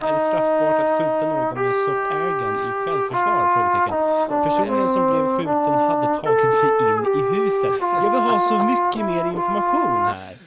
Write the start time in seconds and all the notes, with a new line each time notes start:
0.01 D#4
1.55 G4
3.12 F4
3.90 D#4
4.29 D4
4.67 C4
5.44 D4
6.25 A4
7.03 G4
7.80 F4
8.95 E4
9.36 F4